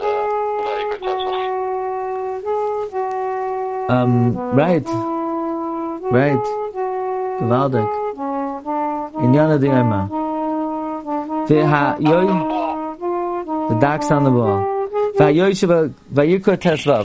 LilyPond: \new Staff \with { instrumentName = "saxophone" } { \time 4/4 \tempo 4 = 125 gis'2 fis'2~ | fis'4 gis'4 fis'2~ | fis'4 b4 e'2~ | e'8 fis'8 gis'4 fis'2 |
gis'4 cis'4 d'4 dis'4 | d'4 dis'2 d'8 dis'8 | f'8 d'8 dis'2 f'4 | dis'4 d'4 g'4 gis'8 g'8 | }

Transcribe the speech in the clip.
uh. Um, right, right, gewaldig. In Yana Diema. The dock's on the Tezva.